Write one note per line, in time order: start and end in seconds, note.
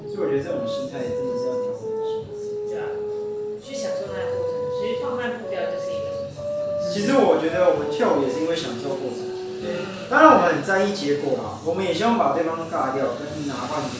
0.00 0.45 G#4
0.45 0.90 C#5
0.91 1.80 B4
1.80 2.25 A4
2.27 3.62 G#4
3.62 4.06 C#5
4.06 5.40 B4
5.40 6.31 C#5
6.35 6.99 D5
6.99 7.22 C#5
7.22 7.45 D5
7.46 7.68 E5
7.68 8.13 A4
8.13 8.58 B4
8.59 9.95 F#4